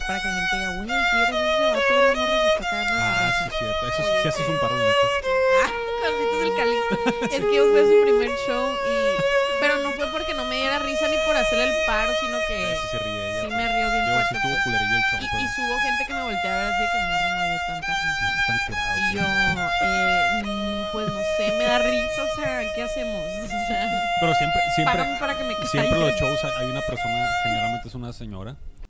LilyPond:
\new Staff \with { instrumentName = "violin" } { \time 4/4 \tempo 4 = 69 fis''4 f''8 dis''8 cis''8 dis''8 f''4 | dis''4 cis''4 c''8 ais'4.~ | ais'8 gis'4 cis''2 dis''8~ | dis''2.~ dis''8 f''8~ |
f''8 g''4 gis''4 f''4.~ | f''8 g''4 gis''8 g''8 f''4 dis''8~ | dis''2. f''4~ | f''4 dis''2 f''4 | }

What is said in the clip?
Para que la gente diga, güey, qué gracioso ese vato, ve la morra, se está cagando de la Ah, risa. sí, cierto. Eso Oye, sí haces ¿qué? un paro, la neta. Sí. Ah, cositas del Calixto. Es que yo fui a su primer show y... Pero no fue porque no me diera risa ni por hacerle el paro, sino que... Sí se ríe ella, Sí pues. me rió bien Digo, fuerte, sí estuvo pues. culerillo el show, y, pero- y subo gente que me voltea a ver así de que morra no dio tanta risa. No está tan curado. Y pues. yo, eh, mm, pues no sé, me da risa, o sea, ¿qué hacemos? O sea, Pero siempre, siempre, para que me siempre calles. los shows hay una persona, generalmente es una señora,